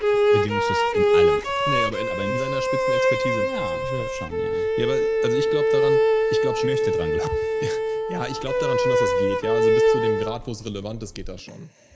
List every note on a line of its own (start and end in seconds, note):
0.00 0.48 G#4
0.48 0.94 A#4
0.94 1.42 G#4
1.44 1.91 C#5
1.92 4.29 C5
4.29 8.45 A4
8.47 9.41 B4
9.41 10.37 A4